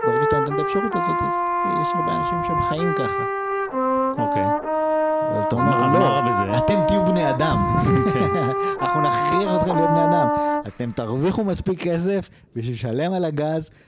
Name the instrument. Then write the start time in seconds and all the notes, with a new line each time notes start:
trombone
0.00 A4
0.49 G4
0.91 F4
2.77 G4
3.70 C4
4.15 D4
4.62 D#4
5.57 F4
6.47 D#4
7.39 F4
7.85 G4
8.78 F4
9.44 D#4
9.72 D4